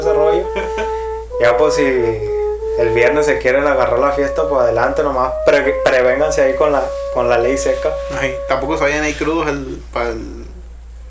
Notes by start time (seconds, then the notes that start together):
0.01 G#4
0.41 A4
1.30 B4
1.94 A4
2.16 G#4
2.58 A4
3.45 C#5
5.20 D#5
5.63 C5
6.00 C#5